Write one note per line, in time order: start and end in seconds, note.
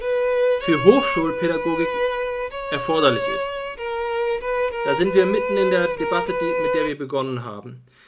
0.00 0.60 B4
0.60 1.23 C#5
1.23 2.50 B4
2.50 3.77 C#5
3.77 4.40 A#4
4.41 4.71 B4
4.71 5.03 A#4
5.03 5.97 B4
5.97 6.27 A#4
6.27 6.90 B4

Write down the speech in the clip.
für Hochschulpädagogik erforderlich ist. Da sind wir mitten in der Debatte, die, mit der wir begonnen haben.